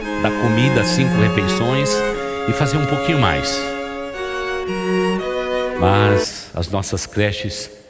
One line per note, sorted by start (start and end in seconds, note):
0.00 0.55 G#3
0.00 1.07 D#4
0.00 1.10 C5
0.00 1.86 G#5
0.55 0.82 F#3
0.83 1.34 F3
1.09 4.14 G#4
1.09 1.63 C#5
1.34 1.61 F#3
1.61 2.14 G#3
1.61 2.13 C5
1.90 2.15 F#5
2.13 4.13 C#4
2.13 4.65 C#5
2.13 4.12 F5
4.12 4.66 A#3
4.12 5.73 F#4
4.12 4.65 F#5
4.66 5.21 F#3
4.66 5.19 A#4
4.66 5.18 A#5
5.18 6.00 B3
5.18 5.74 B4
5.18 5.71 D#5
5.74 6.24 D#4
5.74 6.24 F#4
5.74 6.24 B4
6.00 6.24 A3